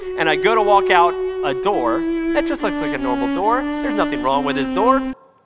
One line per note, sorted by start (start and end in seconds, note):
0.00 1.71 F#4
1.72 2.58 E4
2.59 2.98 D4
2.98 3.41 C#4
3.43 4.29 D4
4.31 5.13 C4